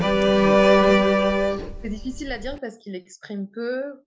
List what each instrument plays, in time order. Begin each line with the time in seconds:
0.00 cello G3, viola G4, violin B4 D5